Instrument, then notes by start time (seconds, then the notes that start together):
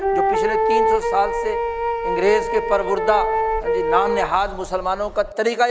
flute
0.00 G4
0.33 A4
1.00 A#4
2.96 A4
3.64 A#4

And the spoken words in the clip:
جو پچھلے تین سو سال سے انگریز کے پروردہ ہاں جی نام نہاد مسلمانوں کا طریقہ